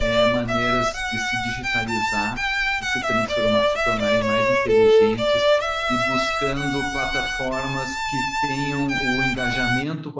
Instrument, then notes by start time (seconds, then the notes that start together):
violin
0.00 D5
0.48 E5
0.93 F#5
1.62 G5
1.88 A5
2.36 G5
2.81 F#5
3.02 E5
3.28 D5
3.75 E5
3.99 D5
4.21 C#5
4.67 A4
5.18 D5
5.60 E5
6.56 F#5
7.52 A5
8.88 G5
9.37 F#5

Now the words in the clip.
é, maneiras de se digitalizar, de se transformar, se tornarem mais inteligentes e buscando plataformas que tenham o engajamento,